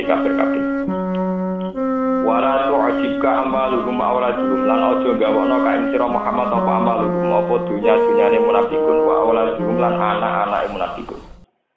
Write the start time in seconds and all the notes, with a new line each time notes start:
0.00 C#4
0.86 F#3
1.73 C4
2.58 C#4
3.50 G#3
4.33 C4
5.20 C#4
6.09 G#3
6.52 F#3
6.97 F3
7.81 A#3
8.69 D#3
9.57 F3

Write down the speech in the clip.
kafir kabeh. Wala tu'jibka amaluhum auladuhum lan aja gawokno ka ing sira Muhammad apa amaluhum apa dunya-dunyane munafikun wa auladuhum lan anak-anake munafikun.